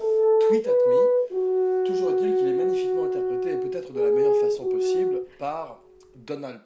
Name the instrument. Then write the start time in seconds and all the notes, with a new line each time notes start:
horn
0.00 A4
0.64 B4
1.30 F#4
3.94 G#4
4.62 F#4